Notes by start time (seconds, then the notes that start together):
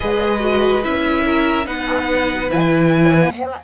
0.00 G#3 G#4 B4 D#5
0.39 F#4
0.83 C#4 E4 E5
1.24 A#4
1.65 B3 D#4 B4 F#5
2.50 E3 E4 G#5